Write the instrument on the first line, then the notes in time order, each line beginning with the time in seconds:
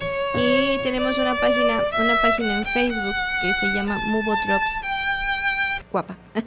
violin
0.00 C#5
0.96 D5
1.91 E5
2.40 F#5
2.64 G5
2.89 F#5
3.87 A5
4.82 G5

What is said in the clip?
Y tenemos una página, una página en Facebook que se llama Mubo Drops guapa.